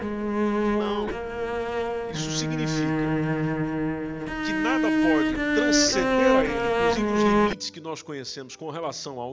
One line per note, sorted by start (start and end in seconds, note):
0.00 1.07 G#3
1.11 2.14 A#3
2.14 4.27 D#3
4.27 5.34 D#4
5.35 5.89 D4
5.91 6.45 C4
6.45 6.96 A#3
6.96 7.50 G#3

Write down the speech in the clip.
Não. Isso significa que nada pode transcender a ele, inclusive os limites que nós conhecemos com relação ao